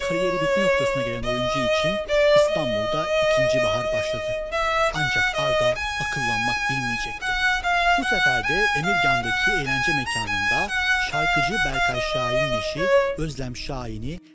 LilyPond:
\new Staff \with { instrumentName = "violin" } { \time 4/4 \tempo 4 = 146 cis''2. dis''4~ | dis''4 d''4 dis''2~ | dis''2. e''4 | fis''4 dis''4 gis''2~ |
gis''4. fis''4 f''4 fis''8~ | fis''8 gis''4 f''4 fis''4 gis''8~ | gis''8 ais''8 gis''4 fis''4 f''4 | fis''8 f''8 dis''2 cis''4 | }